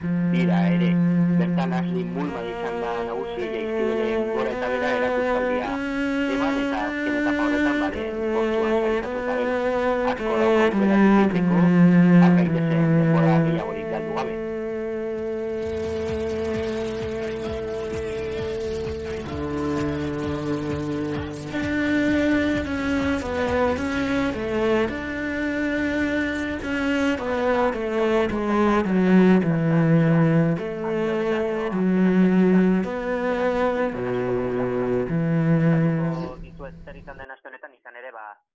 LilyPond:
\new Staff \with { instrumentName = "cello" } { \time 4/4 \tempo 4 = 53 f2 ais4 a4 | b4 cis'4 d'4 a4 | b4 a8 g8 f4 e4 | a1~ |
a4 d2 d'4 | cis'8 b8 cis'8 a8 d'4. cis'8 | b8 a8 gis8 fis8 e4 a4 | fis4 b4 b,4 e4 | }